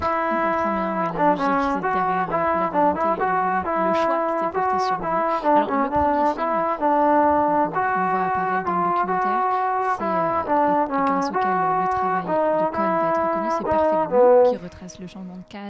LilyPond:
\new Staff \with { instrumentName = "trombone" } { \time 4/4 \tempo 4 = 132 e'2~ e'8 d'8 cis'4 | fis'4 e'4 d'8 e'8 fis'4 | e'2 fis'4 e'4 | d'8 cis'8 d'4 e'4 d'4~ |
d'4 fis'2 f'4 | fis'2 e'4 d'4 | cis'4 fis'2 dis'4 | e'2 dis'4 b4 | }